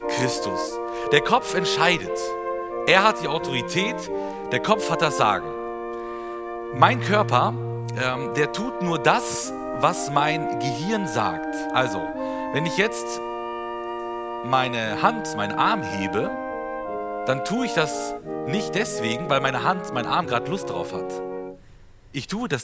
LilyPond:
<<
  \new Staff \with { instrumentName = "flute" } { \time 4/4 \tempo 4 = 89 ais'8 c''8 d''4 dis''4 c''4 | d''4 c''4 ais'4 c''4 | d''2. ais'4 | d''2 dis''8. f''4~ f''16 |
g''2 a''4 ais''4~ | ais''2 g''2~ | g''4 f''2 dis''4~ | dis''4 cis''4 b'4 ais'4 | }
  \new Staff \with { instrumentName = "saxophone" } { \time 4/4 f'4 ais'2 c''4~ | c''8 ais'4 a'8 g'4 f'4~ | f'1 | ais'2 g'4 ais'4~ |
ais'2 c''4 d''4~ | d''2 ais'2 | c''2 ais'8 gis'8 g'4 | gis'2 fis'8 f'8 fis'4 | }
  \new Staff \with { instrumentName = "horn" } { \time 4/4 d'8 dis'8 f'4 g'4 f'4~ | f'4. dis'8 d'8 dis'8 d'8 c'8 | ais1 | f'2 dis'4 f'4 |
dis'2. f'4~ | f'2 dis'2~ | dis'2 d'4 ais4 | b8 ais8 gis4 cis'2 | }
  \new Staff \with { instrumentName = "tuba" } { \time 4/4 ais4. a8 g4 a4 | ais4 f4 g4 a4 | ais2 ais,2 | ais2 c'4 d'4 |
dis'4 d'4 c'4 ais4~ | ais2 dis4 dis'8 d'8 | c'8 ais8 gis4 ais4 dis4 | gis8 fis8 f8 dis8 cis4 fis4 | }
>>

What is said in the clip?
Christus. Der Kopf entscheidet. Er hat die Autorität, der Kopf hat das Sagen. Mein Körper, ähm, der tut nur das, was mein Gehirn sagt. Also, wenn ich jetzt meine Hand, meinen Arm hebe, dann tue ich das nicht deswegen, weil meine Hand, mein Arm gerade Lust drauf hat. Ich tue das